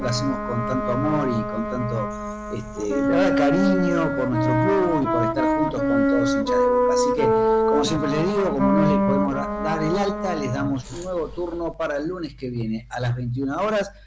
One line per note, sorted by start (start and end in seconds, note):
0.00 2.86 G#3
2.88 4.31 C#4
4.31 5.03 D#4
5.03 5.34 E4
5.34 5.70 D#4
5.75 6.44 C#4
6.44 7.16 B3
7.17 7.84 A3
7.84 8.55 G#3
8.58 9.29 G3
9.30 10.72 G#3